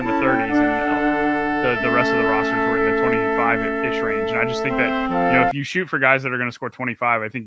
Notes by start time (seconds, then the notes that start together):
0.00 C#4 E4 A4 A5
0.25 G5
0.46 D4 F#5
0.90 D3
1.74 A3 C#4 E5
4.66 C4 C5
5.08 F3 A4 F5